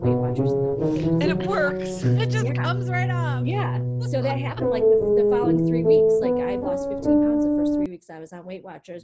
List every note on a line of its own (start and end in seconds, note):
0.02 0.37 B2
0.37 0.77 C#3
0.79 1.00 D#3
1.02 1.22 E3
1.24 2.02 F#3
2.02 4.57 B2
4.60 4.79 B3
4.79 4.99 A3
5.00 5.41 G#3
5.43 5.83 E3
5.83 6.22 A3
6.22 6.62 B3
6.62 7.03 C#4
7.04 7.86 D4